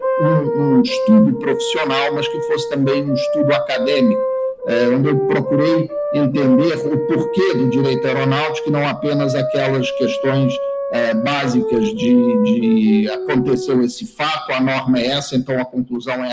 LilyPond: \new Staff \with { instrumentName = "horn" } { \time 4/4 \tempo 4 = 138 c''4 ais'4 c''4 ais'4~ | ais'2~ ais'8 c''8 d''4~ | d''8 c''2 b'4 g'8~ | g'8 c''4 d''4 c''4 ais'8~ |
ais'1~ | ais'8 dis''2 cis''4.~ | cis''2~ cis''16 b'16 a'4 b'8~ | b'4 a'8 g'8 fis'2 | }